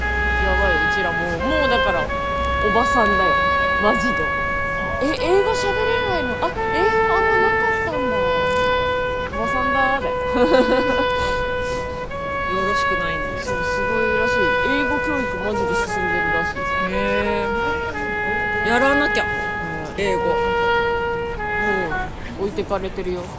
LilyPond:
\new Staff \with { instrumentName = "oboe" } { \time 4/4 \tempo 4 = 87 gis'2 c''4 cis''4~ | cis''2.~ cis''8 b'8~ | b'4. a'2 b'8~ | b'4. cis''4 b'4.~ |
b'4. cis''2 b'8~ | b'2~ b'8 ais'8 gis'4 | cis''8 b'8 ais'4 gis'2~ | gis'4 ais'2 gis'8. fis'16 | }